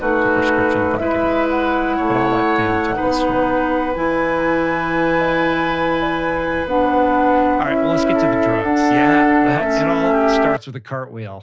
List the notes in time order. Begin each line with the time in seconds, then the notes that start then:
0.00 A3 D#4 F#4 B4
0.97 G#3 E4 B4 E5
1.49 F#5
1.96 A3 C#5
2.93 D#4 B4
3.00 B3
3.94 E3 E4 G#5
6.65 B3 D4 F#5
7.61 C#4 E4 E5
8.14 A4
8.62 D4 F#5
9.58 A3 C#4 E5
10.10 G4